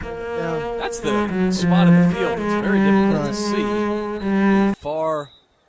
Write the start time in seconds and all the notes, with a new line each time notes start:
0.01 A#3
1.03 G#3
1.29 F#3
1.61 F3
2.11 A#3
2.37 G#3
2.63 G3
3.15 G#3
4.21 G3